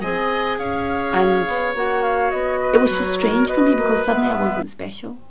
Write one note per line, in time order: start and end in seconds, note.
0.00 0.58 C4
0.00 1.75 G#4
0.00 0.58 D#5
0.00 0.58 G#5
0.58 1.44 C#4
0.58 2.60 C#5
0.58 1.74 F5
1.47 1.74 B3
1.74 2.32 A#3
1.74 4.06 F#4
1.74 2.02 F#5
2.02 2.30 F5
2.30 2.88 B3
2.30 2.88 D#5
2.60 3.18 B4
2.88 3.46 F#3
2.88 3.46 C#5
3.20 3.48 A#4
3.46 3.77 B3
3.46 4.62 B4
3.46 4.04 D#5
3.77 4.06 A#3
4.05 4.62 G#3
4.05 4.62 B3
4.05 4.62 E5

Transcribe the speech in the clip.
you know. And it was so strange for me because suddenly I wasn't special.